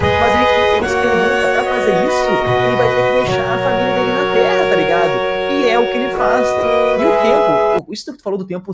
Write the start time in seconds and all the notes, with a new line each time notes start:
0.00 G#3 G#4 B4 D#5
0.81 A#3 F#4 C#5 F#5
1.63 B3 D#5
2.05 B4
2.24 A#4
2.46 B2 B4
3.27 F#3 A#4 C#5
6.17 B3 B4 D#5
6.61 A#3
6.97 G#3 G#4 E5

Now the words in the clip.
mas ele, ele se pergunta, para fazer isso, ele vai ter que deixar a família dele na Terra, tá ligado? E é o que ele faz e o tempo, isso que tu falou do tempo